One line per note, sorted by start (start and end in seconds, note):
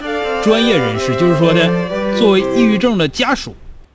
0.00 0.23 D4
0.00 0.49 A4
0.00 0.95 D5
0.00 0.47 F5
0.23 0.47 C4
0.47 0.95 B3
0.47 1.39 G4
0.47 0.71 G5
0.71 0.94 F5
0.94 1.42 C4
0.94 1.89 C5
0.94 1.41 E5
1.39 1.90 F3
1.39 1.86 A4
1.39 2.36 D5
1.87 2.36 G3
1.87 2.11 G4
1.87 2.36 B4
2.12 2.36 F4
2.36 2.84 C3
2.36 2.85 E4
2.36 2.83 G4
2.36 2.84 C5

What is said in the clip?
专业人士，就是说的，作为抑郁症的家属，